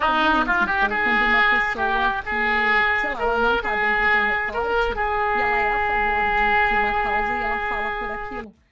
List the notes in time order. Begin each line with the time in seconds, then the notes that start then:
0.00 D#4
0.46 F4
0.66 G4
0.89 G#4
1.77 G4
2.25 G#4
3.19 A#4
3.62 G#4
4.53 A#4
4.95 G#4